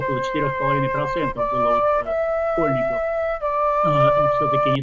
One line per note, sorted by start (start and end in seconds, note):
0.00 1.35 C5
1.36 2.04 D5
2.05 3.41 E5
3.41 4.75 D5